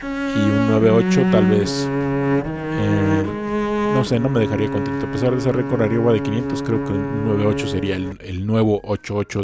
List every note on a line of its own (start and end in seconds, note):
0.01 0.81 C#4
0.81 1.62 F#3
1.64 2.45 C#3
2.45 3.24 D#3
3.24 4.05 G#3
4.06 8.12 C#3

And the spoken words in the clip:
Y un 9-8 tal vez eh, no sé, no me dejaría contento. A pesar de ser récord arriba de 500, creo que 9-8 sería el, nuevo 8-8